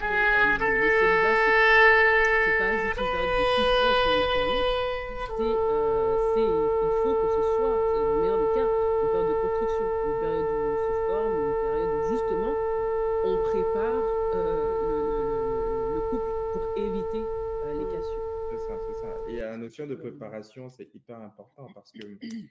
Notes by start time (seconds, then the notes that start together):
0.00 G#4
0.59 A4
2.96 B4
5.28 A4